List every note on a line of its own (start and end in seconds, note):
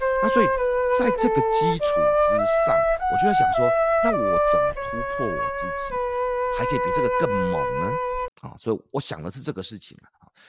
0.00 0.57 C5
0.57 1.16 B4
1.16 1.76 A4
1.80 2.38 D5
2.38 2.97 E5
2.99 3.53 F#5
3.53 4.12 E5
4.12 4.71 D5
4.75 5.90 C#5
5.90 8.28 B4